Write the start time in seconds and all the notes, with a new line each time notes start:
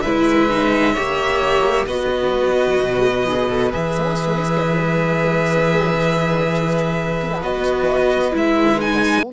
0.00 G#3 E4 B4 E5
0.49 D#4
0.93 A#3 G4 C#5
1.85 B3 F#4 B4 D#5
2.81 B2
3.28 G#4
3.48 A4
3.71 E3 G#4 E5
7.41 B3 F#4 D#5
8.31 G#3 E4 E5
8.80 D#4 G#5